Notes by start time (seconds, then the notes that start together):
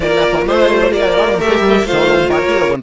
0.00 A#3 F4 A#4 D5
0.46 A3 C5
0.92 A#3 A#4 D5
1.38 A3 G4 E5
1.60 G3
1.84 A3 F4 C5 F5
2.29 A#3 A#4 C#5